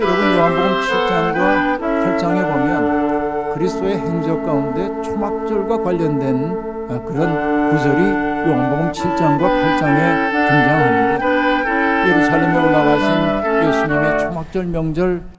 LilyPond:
<<
  \new Staff \with { instrumentName = "flute" } { \time 4/4 \tempo 4 = 134 e''2 fis''4 g''4 | e''4 fis''2. | e''1~ | e''1 |
fis''1 | a''4 g''2 fis''4~ | fis''4 g''2 fis''4~ | fis''4 e''2 d''4 | }
  \new Staff \with { instrumentName = "oboe" } { \time 4/4 b'4 c''2 b'4 | a'1~ | a'1~ | a'1~ |
a'1~ | a'4 b'4 a'2~ | a'4 b'4 a'2 | b'2 a'8 g'8 fis'4 | }
  \new Staff \with { instrumentName = "clarinet" } { \time 4/4 g'2 a'4 d'4 | e'4 d'2. | cis'1~ | cis'1 |
d'1 | e'4 d'4 e'4 d'4 | cis'4 d'4 e'4 d'4~ | d'2 cis'4 a4 | }
  \new Staff \with { instrumentName = "bassoon" } { \time 4/4 e'8 d'8 c'4 b8 a8 b4 | cis'4 d'4 d2 | a1~ | a1 |
d2. d'4 | cis'4 b4 cis'4 d'4 | ais4 b4 cis'4 d'8 cis'8 | b8 a8 g4 a4 d4 | }
>>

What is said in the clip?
여러분 요한복음 7장과 8장에 보면 그리스도의 행적 가운데 초막절과 관련된 아, 그런 구절이 요한복음 7장과 8장에 등장하는데 예루살렘에 올라가신 예수님이 초막절 명절